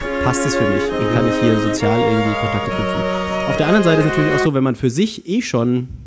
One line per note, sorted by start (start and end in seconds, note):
0.00 0.89 C#4
0.00 0.88 F4
0.00 1.79 G#4
0.00 0.89 C#5
0.88 1.79 C4
0.88 1.77 D#4
0.88 1.79 D#5
1.77 2.23 A#3
1.77 3.56 A#4
1.77 3.57 C#5
1.77 2.69 F5
2.23 2.67 G#3
2.69 3.58 F#3
2.69 4.46 D#5
3.57 4.46 G#3
3.57 4.03 G#4
3.57 4.46 C5
4.04 4.46 F#4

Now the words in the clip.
passt es für mich und mhm. kann ich hier sozial irgendwie Kontakte knüpfen. Auf der anderen Seite ist es natürlich auch so, wenn man für sich eh schon